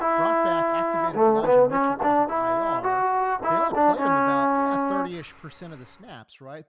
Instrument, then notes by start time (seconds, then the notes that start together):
trombone
0.00 E4
1.14 A3
1.45 B3
1.69 C#4
2.02 D4
2.28 E4
2.83 F#4
3.43 E4
3.74 D4
3.97 C#4